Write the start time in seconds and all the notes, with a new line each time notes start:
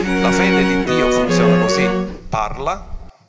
0.00 F#3 C#4 F#5
0.07 A#4
0.85 B3 F#4 D#5
1.27 F3 G#4 C#5
1.66 F#3 A#3 F#4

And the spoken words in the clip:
la fede di Dio funziona così, parla,